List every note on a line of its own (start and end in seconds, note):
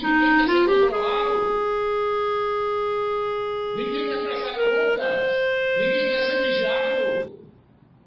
0.01 0.47 D#4
0.47 0.67 F4
0.67 0.90 G4
0.90 4.54 G#4
4.55 4.98 A#4
4.98 7.25 C5